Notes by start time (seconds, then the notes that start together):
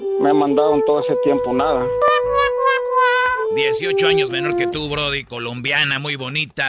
0.00 G4
0.46 A4
0.93 B4
3.35 A4
3.80 G4
4.27 F4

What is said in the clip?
me ha mandado en todo ese tiempo nada. 18 años menor que tú, Brody, colombiana, muy bonita.